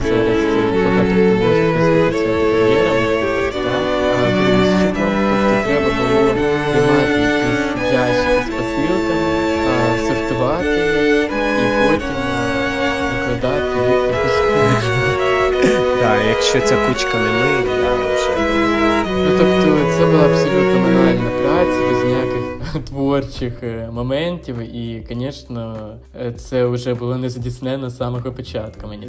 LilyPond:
<<
  \new Staff \with { instrumentName = "violin" } { \time 4/4 \tempo 4 = 85 a'2 b'4 cis''4~ | cis''4 d''2 e''4~ | e''4 fis''2 gis''4 | a''2. fis''4 |
gis''4 fis''2 dis''4 | e''4 fis''8 e''8 dis''4. e''8 | fis''4 dis''4 e''4 dis''4 | cis''2 b'2 | }
  \new Staff \with { instrumentName = "violin" } { \time 4/4 e'4 fis'8 a'4 gis'8 a'4~ | a'8 g'8 fis'2 b'4 | a'2. b'4 | cis''2. a'4 |
b'4 cis''2 b'4~ | b'4 cis''4 b'2 | cis''4 b'4. ais'8 b'4~ | b'4 ais'4 fis'2 | }
  \new Staff \with { instrumentName = "viola" } { \time 4/4 cis'2 e'2~ | e'4 d'2. | cis'4 d'2. | e'2. d'4~ |
d'4 cis'2 fis'4 | gis'4 fis'2 gis'4 | fis'2 e'4 fis'4 | gis'4 fis'8 e'8 dis'2 | }
  \new Staff \with { instrumentName = "cello" } { \time 4/4 a8 gis8 fis4 e4 a4~ | a4 b4 fis4 g4 | a4 d4 d'8 cis'8 b4 | a2. d'4 |
gis4 ais2 b4 | ais8 gis8 ais4 b4 ais8 gis8 | ais4 b8 ais8 gis4 fis4 | e4 fis4 b,2 | }
>>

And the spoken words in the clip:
Зараз е, багато хто може просто працювати кур'єром, наприклад, так, а грузчиком. Тобто треба було приймати якісь ящики з посилками, сортувати їх і потім накладати їх в якусь кучку. Да, якщо ця кучка не ми, я вже доволен. Ну тобто, це була абсолютно мануальна праця, без ніяких творчих е, моментів, і, звісно, е, це вже було не здійснено з самого початку, мені